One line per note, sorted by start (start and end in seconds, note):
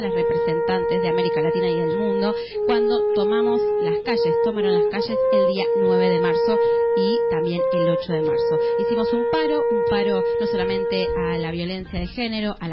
0.00 2.51 A#4
2.51 4.02 G#4
4.04 4.54 A#4
4.54 4.92 G#4
4.95 5.07 A#4
5.08 5.55 C5
5.55 7.55 A#4
7.55 8.05 C5
8.09 11.61 A#4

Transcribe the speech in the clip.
las representantes de América Latina y del mundo cuando tomamos las calles, tomaron las calles el día 9 de marzo y también el 8 de marzo. Hicimos un paro, un paro no solamente a la violencia de género, al